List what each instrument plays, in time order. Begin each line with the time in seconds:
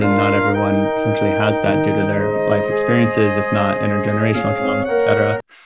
0.00 tuba D4, trombone F4, horn A#4, trumpet F5
0.52 tuba D#4, trombone D#4, trumpet G5
1.64 tuba D#3
2.15 tuba G#3, horn C5, trumpet D#5
2.69 trombone G#4
4.33 tuba C#4, horn C#5, trumpet F5
4.61 tuba C4
4.84 tuba A#3, trombone A#4, trumpet F#5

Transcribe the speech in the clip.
and not everyone potentially has that due to their life experiences if not intergenerational mm-hmm. trauma etc